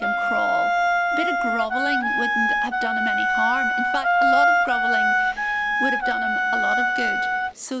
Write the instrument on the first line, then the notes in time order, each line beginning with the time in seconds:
clarinet
0.00 F5
1.68 F#5
2.02 G#5
2.70 F#5
4.02 F5
4.67 F#5
5.35 G#5
6.01 F#5